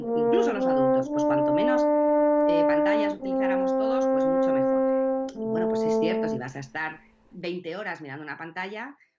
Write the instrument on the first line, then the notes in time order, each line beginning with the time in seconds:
horn
0.00 A#3
0.53 C4
1.03 D4
3.19 C4
5.35 A3